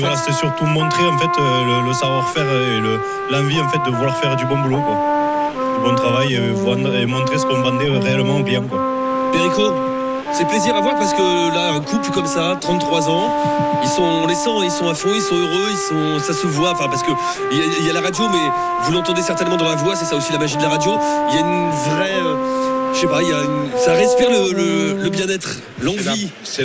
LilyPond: \new Staff \with { instrumentName = "trombone" } { \time 4/4 \tempo 4 = 76 e'4 f'2 g'4~ | g'8 f'8 e'4 d'4 c'4 | g4 c'4 g4 c'4~ | c'4 d'2 cis'4 |
d'2. g'4~ | g'4 f'4 g'4 f'4 | e'2 d'2 | c'2 b4 g4 | }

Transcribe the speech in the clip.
voilà, c'était surtout montrer en fait euh, le, le savoir-faire et le- l'envie en fait de vouloir faire du bon boulot, quoi. Du bon travail et, vendre, et montrer ce qu'on vendait réellement aux clients, quoi. Perico, c'est plaisir à voir parce que là, un couple comme ça, 33 ans, ils sont, on les sent, ils sont à fond, ils sont heureux, ils sont, ça se voit. Enfin, parce que il y, a- il y a la radio, mais vous l'entendez certainement dans la voix, c'est ça aussi la magie de la radio. Il y a une vraie, euh, je sais pas, il y a une, ça respire le, le- le bien-être, l'envie, C'est